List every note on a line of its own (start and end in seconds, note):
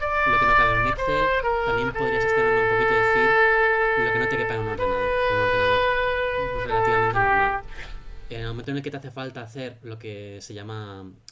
0.00 0.95 D5
0.97 1.43 C5
1.43 1.90 A#4
1.94 4.78 A4
4.78 6.68 B4
6.69 7.13 A4
7.13 7.61 G4